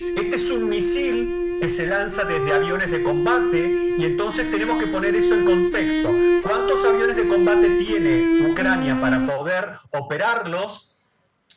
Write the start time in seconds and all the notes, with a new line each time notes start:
0.01 F4
2.11 G4
2.86 F4
4.29 D#4
5.01 F4
5.72 D#4
6.06 F4
6.43 G4
7.13 F4
7.88 E4
8.56 C4